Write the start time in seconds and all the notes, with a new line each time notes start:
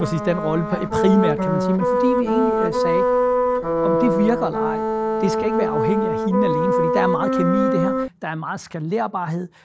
0.00 G#3
0.89 A3
1.37 F#3
1.77 B3
2.25 A3
2.71 B3
3.61 E3
4.51 A3
6.29 B3
7.18 C4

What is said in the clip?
præcis den rolle primært, kan man sige, men fordi vi egentlig uh, sagde, om det virker eller ej, det skal ikke være afhængigt af hende alene, fordi der er meget kemi i det her, der er meget skalerbarhed,